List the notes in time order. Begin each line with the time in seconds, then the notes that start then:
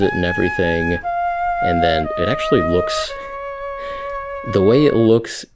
0.00 G#5
1.02 F5
2.03 D#5
3.07 C#5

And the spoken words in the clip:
it and everything, and then it actually looks the way it looks